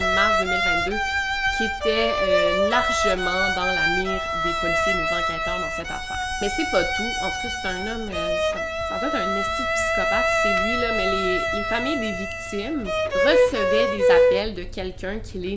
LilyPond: \new Staff \with { instrumentName = "violin" } { \time 4/4 \tempo 4 = 133 e''4 f''4 g''2 | d''2 e''4 fis''4 | g''4 e''2.~ | e''4 fis''2.~ |
fis''2 dis''4 e''4~ | e''1~ | e''1~ | e''8 dis''8 cis''8 b'8 cis''4 b'4 | }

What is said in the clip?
de mars 2022 qui était euh, largement dans la mire des policiers et des enquêteurs dans cette affaire. Mais c'est pas tout. En tout cas, c'est un homme, euh, ça, doit être un esti psychopathe, c'est lui, là, mais les, les, familles des victimes recevaient des appels de quelqu'un qui les